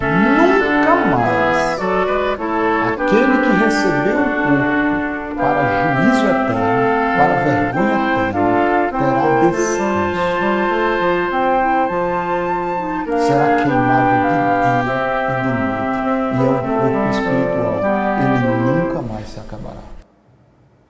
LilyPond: <<
  \new Staff \with { instrumentName = "flute" } { \time 4/4 \tempo 4 = 101 e''4 fis''4 e''4 d''4 | cis''4 b'4 a'2~ | a'4 f''4 e''4 f''4~ | f''4 g''4 f''4 g''4 |
a''2. g''4 | a''2 f''4 g''4 | f''4 e''2.~ | e''4 d''2 c''4 | }
  \new Staff \with { instrumentName = "oboe" } { \time 4/4 a'2 gis'4 a'8 b'8 | a'4 g'2 fis'4~ | fis'4 g'2 a'4~ | a'4 c''4 a'4 c''4~ |
c''1~ | c''2 ais'8 gis'8 g'4~ | g'1 | a'2 g'2 | }
  \new Staff \with { instrumentName = "clarinet" } { \time 4/4 cis'4 d'8 cis'8 b4 fis'4 | e'4 d'2.~ | d'2 c'2~ | c'8 d'8 e'4 f'4 e'4 |
f'2.~ f'8 e'8 | f'4. dis'8 d'2~ | d'4 c'2.~ | c'2 b4 e'4 | }
  \new Staff \with { instrumentName = "bassoon" } { \time 4/4 a4 d4 e4 fis8 gis8 | a4 b8 c'8 d'2~ | d'4 b4 c'4 a4 | f4 c'4 d'4 c'8 ais8 |
a8 g8 f8 g8 a8 f8 c'4 | f2 ais4 b4~ | b4 c'4 c4 c'8 b8 | a8 g8 f4 g4 c4 | }
>>